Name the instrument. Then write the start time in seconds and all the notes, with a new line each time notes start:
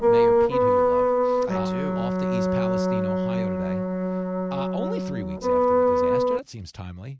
bassoon
0.00 A#3
0.49 B3
1.48 F#3
5.41 B3